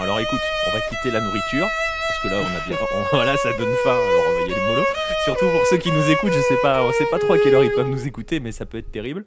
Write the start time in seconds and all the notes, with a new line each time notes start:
0.00 D#5
0.92 E5
2.71 C#5
3.58 B4
4.49 C#5
4.94 D#5
5.35 B4
5.85 C#5
6.25 B4
6.74 A#4
7.14 G#4